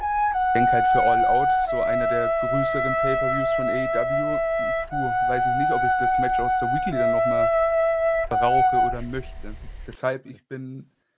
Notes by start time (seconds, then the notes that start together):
0.00 G#5
0.32 F#5
1.66 E5
4.89 F#5
6.91 E5
8.28 F#5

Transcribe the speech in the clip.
ich denke halt für All Out, so einer der größeren Pay-Per-Views von AEW, puh, weiß ich nicht, ob ich das Match aus der Weekly dann nochmal brauche oder möchte. Deshalb, ich bin